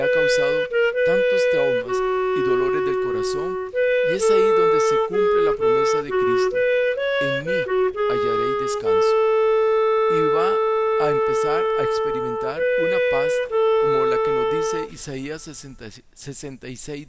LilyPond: \new Staff \with { instrumentName = "clarinet" } { \time 4/4 \tempo 4 = 129 b'4. ais'8 b'2 | fis'1 | b'4 a'2 gis'4 | a'4 fis'4 b'4 cis''4 |
b'8 fis'8 gis'2 a'4~ | a'1~ | a'2. b'4~ | b'4 a'2. | }